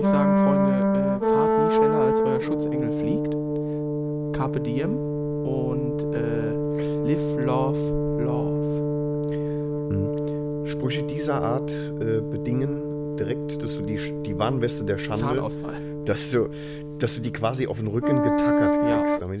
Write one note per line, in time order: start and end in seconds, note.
0.00 1.19 G3
1.19 2.39 A3
2.40 18.00 D3
18.00 19.20 D4